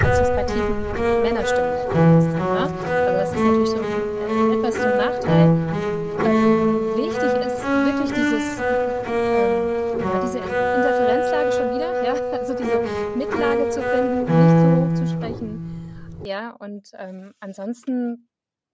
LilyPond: \new Staff \with { instrumentName = "double bass" } { \time 4/4 \tempo 4 = 126 b4 gis4 ais4 b4 | e4 fis4 b4 a4 | gis4 a4 b4 e4 | gis4 a2 b4 |
cis'4 d'4 b4 ais4~ | ais4 fis4 b2~ | b2~ b8 ais8 gis4 | ais4 b4 e2 | }